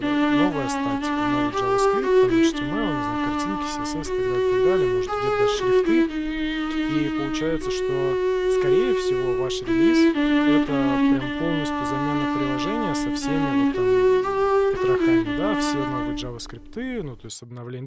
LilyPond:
\new Staff \with { instrumentName = "viola" } { \time 4/4 \tempo 4 = 118 d'4 cis'4 d'4 g'4 | fis'8 e'8 d'2. | fis'2 gis'4 fis'8 e'8 | dis'2. fis'4~ |
fis'2. e'4 | d'4 cis'4 d'2~ | d'2 cis'4 fis'4 | g'4 fis'8 e'8 d'2 | }